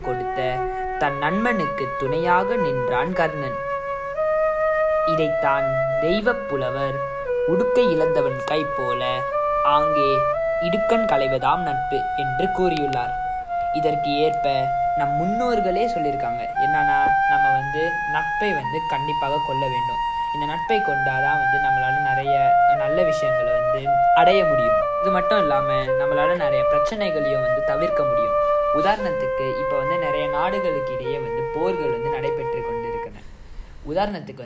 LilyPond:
\new Staff \with { instrumentName = "flute" } { \time 4/4 \tempo 4 = 58 fis'4 cis''4 b'4 cis''4 | dis''4 e''4 cis''4 b'4 | cis''4 d''4 e''4 fis''4~ | fis''4 f''2. |
g''4 gis''4 ais''2 | g''4. f''8 dis''4 f''8 dis''8 | d''4 c''8 d''8 dis''4 d''4 | c''2 ais'2 | }